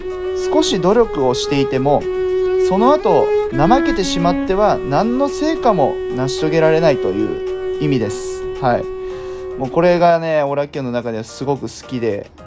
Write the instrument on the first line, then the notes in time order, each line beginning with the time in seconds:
viola
0.00 F#4
1.03 G#4
2.00 F#4
3.00 G#4
3.51 E4
4.01 C#4
4.52 F#4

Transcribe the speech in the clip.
少し努力をしていても、その後、怠けてしまっては何の成果も成し遂げられないという意味です。はい。もうこれがね、オラッキオの中ではすごく好きで、